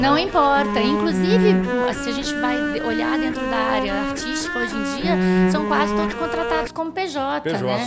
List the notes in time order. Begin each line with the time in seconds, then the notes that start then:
0.00 B3
0.29 A#3
0.55 G#3
1.09 F#3
1.64 B3
1.94 C#4
2.23 D4
2.77 D#4
3.33 C4
3.88 C#4
4.19 D#4
4.44 F4
4.71 C#4
5.02 F#3
5.55 G#3
6.11 A#3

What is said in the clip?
Não né? importa. Inclusive, se a gente vai olhar dentro da área artística hoje em dia, são quase todos contratados como PJ, PJ né?